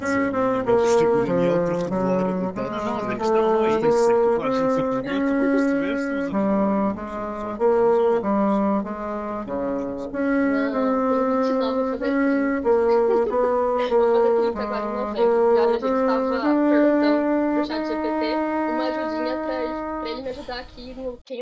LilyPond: \new Staff \with { instrumentName = "bassoon" } { \time 4/4 \tempo 4 = 95 cis'8 c'8 ais4 f4 fis4 | gis4 a4 ais4 c'4 | cis'2 g4 gis4 | ais4 g4 gis4 cis4 |
cis'4 c'2 cis'4 | ais4 b4 ais4 gis4 | ais4 c'4 d'2 | dis'1 | }